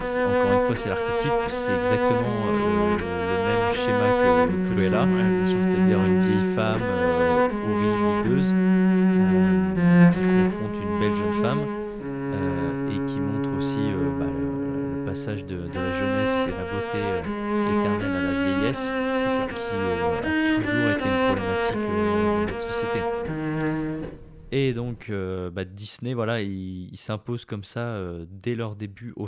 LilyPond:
\new Staff \with { instrumentName = "cello" } { \time 4/4 \tempo 4 = 80 b4 ais4 b4 gis4 | ais4 b4 fis2~ | fis4 b4 gis4 fis4~ | fis4 f8 fis8 gis2 |
cis1~ | cis4 c'4 ais4 gis4 | cis'4 c'4 ais4 dis'8 d'8 | c'8 ais8 gis4 ais4 dis4 | }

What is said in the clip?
encore une fois, c'est l'archétype, c'est exactement euh, le même schéma que Cruella. Ouais. C'est-à-dire une vieille femme euh, horrible, hideuse, euh, qui confronte une belle jeune femme et qui montre aussi bah, le, le passage de, de la jeunesse et la beauté éternelle à la vieillesse, clair. qui euh, a toujours été une problématique euh, dans notre société. Et donc euh, bah, Disney, voilà, il, il s'impose comme ça dès leur début au